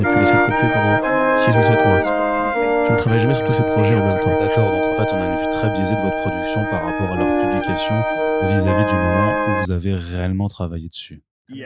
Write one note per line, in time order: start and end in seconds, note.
0.00 0.48 D4
0.00 0.51 F4
0.00 1.01 A#4
0.00 0.50 F5
0.48 0.99 D#4
0.48 2.54 D#4
0.48 1.01 G5
1.01 1.52 C4
1.01 1.52 C5
1.01 1.53 G#5
1.52 2.03 A#3
1.52 2.04 G4
1.52 2.03 G5
2.03 2.53 G#3
2.03 2.55 C5
2.03 3.05 F5
2.53 3.04 A#3
2.53 3.05 D4
2.53 8.65 A#4
3.06 6.60 D#3
3.06 7.12 D#4
3.06 6.86 G5
6.60 7.11 D#4
6.86 7.60 G#5
7.12 7.64 D4
7.12 7.63 F4
7.60 8.15 D#4
7.60 9.65 D#4
7.60 8.62 G5
8.15 8.65 D#3
8.65 9.65 G#3
8.65 9.65 C5
8.65 9.65 G#5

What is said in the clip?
et puis laisser de côté pendant six ou sept mois. Je ne travaille jamais sur tous ces projets en même temps. D'accord, donc en fait on a une vue très biaisée de votre production par rapport à leur publication vis-à-vis du moment où vous avez réellement travaillé dessus.